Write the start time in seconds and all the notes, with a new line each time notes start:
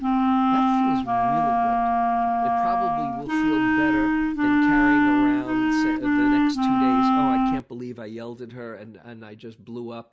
0.00 C4
1.05 A#3
3.26 D#4
4.35 D4
5.43 D#4
6.00 D4
6.54 C4